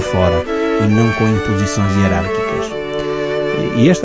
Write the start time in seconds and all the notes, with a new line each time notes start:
0.00 B3 F#4 B4 D5
0.45 C#4 E4 A4 E5
0.88 A3 A4 C#5 G5
1.32 D4 D5 F#5
1.59 E5
1.79 G3 B4
2.24 A3 A4 C#5
2.46 G4
2.68 D3 F#4 A4 D5